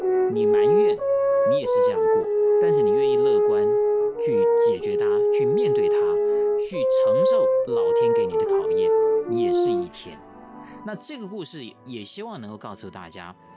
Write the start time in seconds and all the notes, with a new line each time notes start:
0.00 F#4
0.32 G#4
0.98 C#5
1.62 B4
1.93 A4
2.23 G#4
4.14 A#4
4.79 G#4
6.72 C5
7.67 A#4
8.31 A4
8.46 G4
8.61 A4
9.25 F4